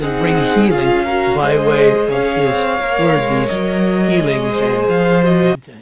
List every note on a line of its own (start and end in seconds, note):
0.00 0.69 C4
0.00 0.71 D#4
0.00 1.04 G#4
0.00 0.70 F#5
0.69 1.39 C#4
0.69 1.06 F4
0.69 1.40 F5
1.04 1.39 F#4
1.04 1.39 A#4
1.39 2.10 G#3
1.39 2.79 G#4
1.39 2.09 C5
1.39 2.11 D#5
2.09 2.45 C#4
2.09 4.51 C#5
2.09 3.47 F5
2.45 2.80 C4
2.80 3.14 A#3
2.80 4.19 A#4
3.14 3.49 G#3
3.47 4.17 F#3
3.47 4.87 D#5
4.17 4.87 G#3
4.17 5.23 G#4
4.51 5.55 C5
4.87 5.55 F3
4.87 5.23 F5
5.23 5.55 F#4
5.23 5.55 D#5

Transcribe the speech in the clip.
and bring healing by way of his word. These healings and, and,